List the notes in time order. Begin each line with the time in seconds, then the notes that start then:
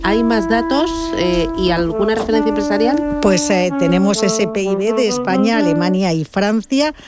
0.00 E4
1.85 A3
2.30 D4
3.67 C#4
4.12 A3
4.60 G3
4.84 A3
5.06 B3
5.29 C4
5.52 D4